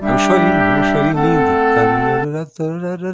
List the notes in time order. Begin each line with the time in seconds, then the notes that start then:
0.00 G3 D4 G4 E5
1.12 A3 C4 A4 F#5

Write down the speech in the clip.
É um chorinho, é um chorinho lindo.